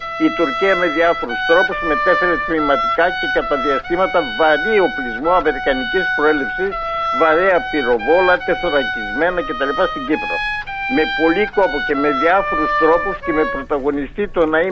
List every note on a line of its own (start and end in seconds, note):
0.00 1.27 E5
1.28 1.70 F#5
1.70 2.55 D5
2.56 2.98 E5
2.98 3.40 F#5
3.40 3.83 E5
3.83 5.21 F#5
5.23 5.44 E5
5.44 6.70 F#5
6.70 7.53 E5
7.53 7.95 F#5
7.98 8.39 G5
8.39 9.24 F#5
9.28 10.11 D#5
10.11 10.64 G#5
10.66 11.51 G5
11.52 11.93 F#5
11.93 12.33 E5
12.33 13.18 D5
13.21 13.64 C#5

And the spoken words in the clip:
Η Τουρκία με διάφορους τρόπους μετέφερε τμηματικά και κατά διαστήματα βαρύ οπλισμό αμερικανικής προέλευσης, βαρέα πυροβόλα, τεθωρακισμένα κτλ. στην Κύπρο. Με πολύ κόπο και με διάφορους τρόπους και με πρωταγωνιστή τον